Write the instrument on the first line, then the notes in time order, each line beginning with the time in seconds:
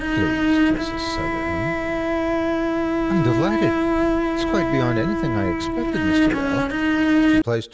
cello
0.00 D#4
0.77 E4
5.93 D#4
6.33 C#4
6.70 D#4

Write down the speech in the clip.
pleased, Mrs. Sutherland. I'm delighted. It's quite beyond anything I expected, Mr. Bell. She placed